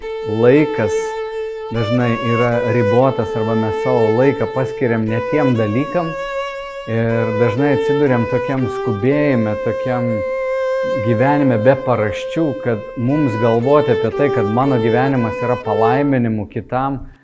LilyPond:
\new Staff \with { instrumentName = "violin" } { \time 4/4 \tempo 4 = 119 a'2.~ a'8 d''8 | cis''4 b'4 a'2~ | a'2 b'4 cis''4~ | cis''2 b'4 a'4 |
b'4 g'4 c''2~ | c''1~ | c''2 b'4 a'4 | g'4 a'4 b'4 a'4 | }